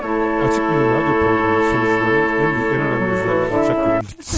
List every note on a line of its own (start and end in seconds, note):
0.00 2.76 A3
0.00 3.03 E4
0.00 4.01 A4
0.00 3.50 C#5
2.76 2.98 G#3
2.98 3.23 F#3
2.98 3.50 F#4
3.26 3.49 E3
3.49 3.74 D3
3.49 4.00 E4
3.49 4.01 E5
3.75 4.00 C#3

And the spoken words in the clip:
Açık Bilim Radyo programı sunucularının en büyük en önemli özelliği alçak gönüllülük